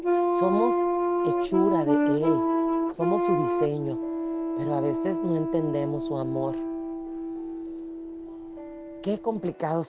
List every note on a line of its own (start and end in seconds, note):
0.00 1.46 F4
1.48 1.84 E4
1.84 2.18 D4
2.18 2.91 E4
2.95 3.67 F4
3.67 9.53 E4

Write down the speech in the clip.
Somos hechura de Él, somos su diseño, pero a veces no entendemos su amor. Qué complicados